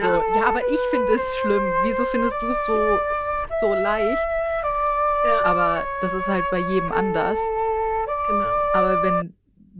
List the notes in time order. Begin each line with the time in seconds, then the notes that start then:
0.00 A4
0.59 B4
1.16 C5
2.31 D5
3.49 E5
4.62 D5
5.74 C#5
6.91 A4
8.06 D5